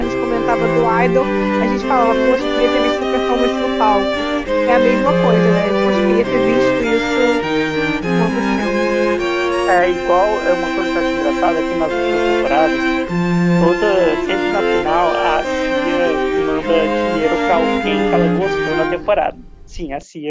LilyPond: <<
  \new Staff \with { instrumentName = "violin" } { \time 4/4 \tempo 4 = 101 c''2 b'4 c''4 | d''4 dis''4 d''4. c''8~ | c''8 d''2 c''4 f''8~ | f''8 g''4 gis''2 g''8 |
ais''8 g''2.~ g''8 | f''4 g''4 a''2 | f''4 g''2. | f''2. g''4 | }
  \new Staff \with { instrumentName = "violin" } { \time 4/4 g'2.~ g'8 fis'8 | g'2.~ g'8 c''8~ | c''4. b'4 g'4 ais'8~ | ais'4. gis'8 ais'8 c''4 cis''8~ |
cis''8 c''2.~ c''8~ | c''1 | ais'8 a'8 d''4 c''4 g'4 | c''4 ais'4 gis'4 g'8 f'8 | }
  \new Staff \with { instrumentName = "viola" } { \time 4/4 e'2 d'4 c'4 | d'4 c'2 d'8 dis'8~ | dis'8 gis'4 g'8 f'8 dis'4 d'8~ | d'8 dis'8 d'8 c'4 f'4.~ |
f'4. e'2~ e'8 | f'4 e'4 f'2~ | f'2 dis'8 d'8 dis'4~ | dis'4 d'8 c'8 d'4 dis'4 | }
  \new Staff \with { instrumentName = "cello" } { \time 4/4 c8 d8 e8 f8 g4 a4 | b4 c'2 ais8 gis8 | g8 f4 g4 c4 ais8~ | ais8 dis4 f8 g8 gis4 ais8~ |
ais8 c'2.~ c'8 | a4 c'4 f4 f'8 e'8 | d'8 c'8 ais4 c'4. ais8 | gis4 ais8 gis8 g8 f8 dis4 | }
>>